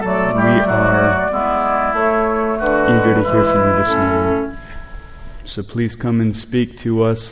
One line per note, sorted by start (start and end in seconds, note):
0.00 0.34 F#3
0.00 1.30 A3
0.00 0.32 A4
0.00 1.95 D5
0.34 0.65 G3
0.34 0.67 G4
0.65 1.28 F#3
0.65 1.31 F#4
1.30 1.93 G#3
1.30 1.94 B3
1.30 2.58 E4
1.93 2.57 A3
1.93 2.92 A3
1.93 2.58 C#5
2.58 3.24 D3
2.58 3.22 F#4
2.58 3.86 B4
2.92 3.08 G#3
3.09 3.21 F#3
3.21 3.84 E3
3.21 3.85 G#3
3.21 4.51 E4
3.84 4.48 A2
3.84 4.52 C#4
3.84 4.49 A4